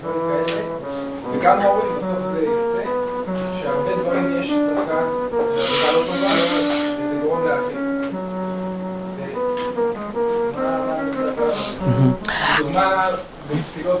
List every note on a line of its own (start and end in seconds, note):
0.02 0.80 E3
0.80 1.21 C#3
1.22 1.61 B2
1.61 2.00 B3
2.00 2.41 F#3
2.45 2.83 A#3
2.83 3.24 B3
3.26 3.64 F#3
3.64 4.05 B3
4.07 4.46 C#4
4.46 4.87 D4
4.89 5.30 B3
5.30 5.66 A#3
5.66 6.07 B3
6.08 6.48 C#4
6.48 7.29 D4
7.30 7.71 B3
7.71 8.11 C#4
8.11 9.32 F#3
9.32 9.73 B3
9.74 9.94 A#3
9.94 10.13 G#3
10.13 10.53 A#3
10.55 10.95 C4
10.95 11.14 C#4
11.14 11.34 C4
11.36 11.53 A#3
11.53 11.73 G#3
11.79 12.19 F#3
12.19 12.58 G#3
12.58 12.99 C#3